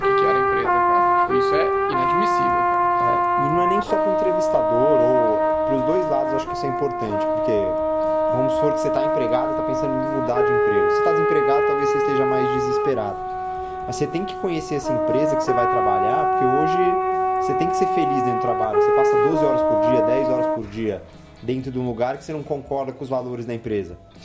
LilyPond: \new Staff \with { instrumentName = "trombone" } { \time 4/4 \tempo 4 = 93 g'4 f'4 g'4 f'4~ | f'2 dis'2~ | dis'2 f'4 dis'4~ | dis'1 |
gis'1 | fis'2. dis'4 | fis'1~ | fis'4 gis'4 dis'2 | }